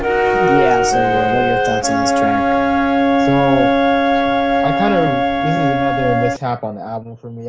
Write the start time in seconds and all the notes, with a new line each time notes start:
0.00 D#4 F#4 A#4 F#5
0.91 G#3 G#4 C5
1.81 C#4 C#5 F5